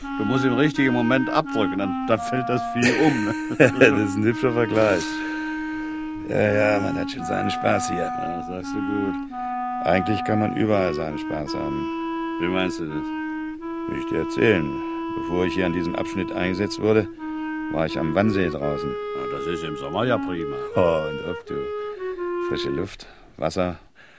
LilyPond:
\new Staff \with { instrumentName = "clarinet" } { \time 4/4 \tempo 4 = 84 cis'4 dis'4 cis'8 c'8 ais4 | dis'4 cis'4 dis'2~ | dis'4 cis'4 b2 | cis'4 b2 fis'8 dis'8 |
e'2 dis'4 e'4~ | e'1 | dis'4 e'8 fis'8 gis'2 | cis'8 gis'8 ais'4 gis'8. fis'16 f'4 | }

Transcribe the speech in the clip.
du musst im richtigen Moment abdrücken, dann, dann fällt das Vieh um. Ne? das ist ein hübscher Vergleich. Ja, ja, man hat schon seinen Spaß hier. Ja, das sagst du gut. Eigentlich kann man überall seinen Spaß haben. Wie meinst du das? Will ich dir erzählen. Bevor ich hier an diesem Abschnitt eingesetzt wurde, war ich am Wannsee draußen. Ja, das ist im Sommer ja prima. Oh, und ob du. Frische Luft, Wasser